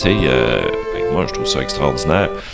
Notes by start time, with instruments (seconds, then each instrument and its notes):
0.00 tuba C4, horn E4, viola G4, flute C5
0.33 tuba B3
0.59 tuba A3, viola A4
0.92 horn F4
1.21 tuba G3, horn G4, viola B4, flute D5